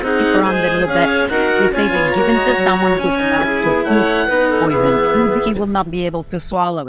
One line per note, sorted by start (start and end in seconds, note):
0.00 0.41 C4
0.00 0.43 D#4
0.00 0.44 G#4
0.00 0.43 F#5
0.41 0.83 G#3
0.41 1.28 G#4
0.41 0.86 C5
0.41 0.86 G#5
0.85 1.28 C#4
0.85 1.30 C#5
0.85 1.28 F5
1.28 1.71 D#4
1.28 1.72 F#4
1.28 1.72 A#4
1.28 1.71 F#5
1.71 1.92 C#4
1.71 2.16 F4
1.71 3.43 C#5
1.71 2.11 G#5
1.92 2.13 B3
2.11 2.33 A#3
2.11 2.98 F#4
2.11 2.96 A#5
2.33 2.55 G#3
2.56 2.99 F#3
2.98 3.19 C#4
2.98 3.62 C#4
2.98 3.84 G#5
3.19 3.40 D#4
3.43 4.28 E4
3.43 3.85 G#4
3.62 3.84 B3
3.84 4.27 A3
3.84 4.26 C#5
3.84 4.68 F#5
4.26 4.70 B3
4.26 4.70 D#4
4.26 4.47 B4
4.48 4.69 A4
4.68 5.55 E3
4.68 5.55 B3
4.68 5.54 G#4
4.68 5.53 E5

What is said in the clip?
skip around a little bit. They say that given to someone who's about to eat poison food, he will not be able to swallow